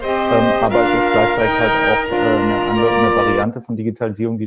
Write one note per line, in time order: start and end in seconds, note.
0.00 0.70 C4
0.00 0.68 G4
0.00 0.69 C5
0.00 0.70 D#5
0.68 1.39 D4
0.68 1.36 F4
0.68 2.76 A#4
0.68 1.39 F5
1.39 2.09 D#4
1.39 2.07 D#4
1.39 2.05 G5
2.05 2.73 D4
2.05 3.44 F4
2.05 3.43 A#5
2.73 3.42 A#3
2.73 3.44 D5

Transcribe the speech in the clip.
Ähm, aber es ist gleichzeitig halt auch äh, eine andere, eine Variante von Digitalisierung, die